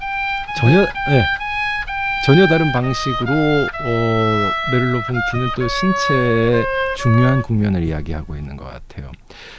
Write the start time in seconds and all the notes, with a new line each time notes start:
0.00 G5
0.47 G#5
0.94 G5
1.39 G#5
1.87 G5
2.82 D#5
3.25 F5
3.72 E5
5.13 F5
5.33 D#5
5.59 C#5
6.52 C5
6.97 C#5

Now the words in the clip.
전혀 네. 네. 전혀 다른 방식으로 어, 메를로 퐁티는 또 신체의 중요한 국면을 이야기하고 있는 것 같아요.